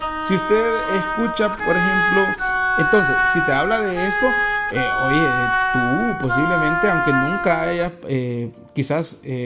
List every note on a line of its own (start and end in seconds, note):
0.00 1.57 D#4
1.58 2.37 G#4
2.38 3.94 F#4
3.94 4.73 G#4
4.74 6.27 F#4
6.27 7.85 F4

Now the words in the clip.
Si usted escucha, por ejemplo, entonces, si te habla de esto, eh, oye, tú posiblemente, aunque nunca hayas eh, quizás